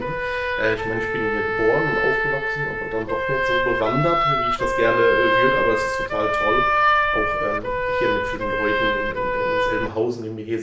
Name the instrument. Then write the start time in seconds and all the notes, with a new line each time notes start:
oboe
0.00 B4
0.77 A4
3.07 C5
3.84 E5
4.58 C5
6.09 D5
7.63 B4
8.39 C5
9.14 B4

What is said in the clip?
Ne? Äh, ich meine, ich bin hier geboren und aufgewachsen, aber dann doch nicht so bewandert, wie ich das gerne äh, würde, aber es ist total toll, auch ähm, hier mit vielen Leuten im, im, im selben Haus, in dem wir hier